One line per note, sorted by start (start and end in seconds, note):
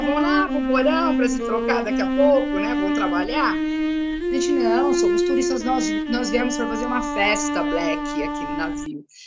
0.00 0.46 D4
0.46 1.39 C4
1.39 1.86 A#3
1.87 2.33 C4
2.33 3.27 D4
3.27 4.20 D#4
4.20 5.60 F4
5.60 6.05 D#4
6.05 8.86 D4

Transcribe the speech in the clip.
Vão lá para o porão para se trocar daqui a pouco, né? Vão trabalhar. A gente, não, somos turistas, nós, nós viemos para fazer uma festa black aqui no navio.